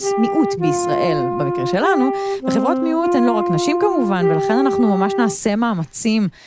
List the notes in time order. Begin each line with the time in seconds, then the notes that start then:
0.00 G4
0.56 F4
1.78 G4
2.39 C4
2.99 F4
4.17 G4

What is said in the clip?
מיעוט בישראל, במקרה שלנו, וחברות מיעוט הן לא רק נשים כמובן, ולכן אנחנו ממש נעשה מאמצים